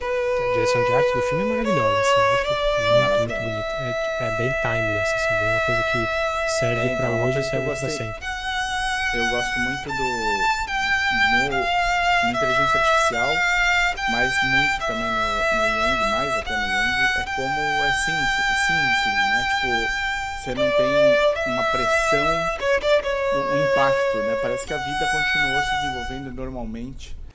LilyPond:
\new Staff \with { instrumentName = "violin" } { \time 4/4 \tempo 4 = 73 b'2 cis''4 d''4 | e''1~ | e''2 fis''2 | a''4 g''4 f''4 e''4 |
f''4 g''4 e''2 | fis''4 g''2.~ | g''4 d''4 e''4. cis''16 d''16 | cis''2 fis''2 | }